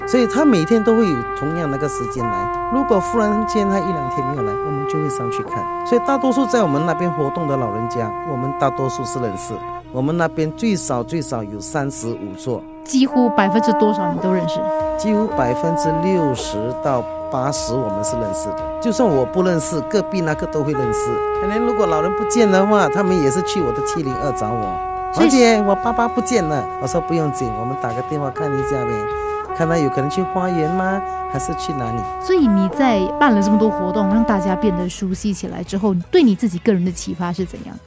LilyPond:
\new Staff \with { instrumentName = "trombone" } { \time 4/4 \tempo 4 = 55 g'2 f'2 | g'4 f'2.~ | f'4 dis'2. | d'4 dis'4 d'4 dis'4~ |
dis'2. gis'4~ | gis'2 fis'2~ | fis'2 gis'4 fis'4~ | fis'4.~ fis'16 e'16 d'2 | }